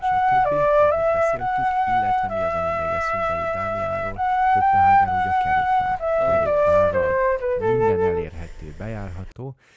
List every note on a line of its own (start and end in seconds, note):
0.00 0.44 F#5
0.44 0.90 D5
0.90 1.37 E5
1.38 2.28 F#5
2.28 4.13 E5
4.16 4.60 F#5
4.60 5.05 G5
5.05 5.97 F#5
5.99 6.45 E5
6.46 6.92 D5
6.92 7.38 C5
7.40 7.60 B4
7.60 8.29 A4